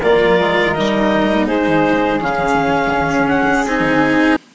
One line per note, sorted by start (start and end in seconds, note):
0.00 0.38 A#3
0.00 0.75 F4
0.00 1.46 A#4
0.00 0.72 D5
0.38 0.75 G#3
0.72 1.49 G3
0.72 2.20 D#4
0.72 1.45 D#5
1.46 2.20 G#3
1.46 4.36 G#4
1.46 2.20 C5
2.20 2.94 C#3
2.20 3.66 C#4
2.20 3.28 F5
2.94 3.66 C#4
3.28 3.64 F#5
3.66 4.36 C4
3.66 4.36 D#4
3.66 4.36 G#5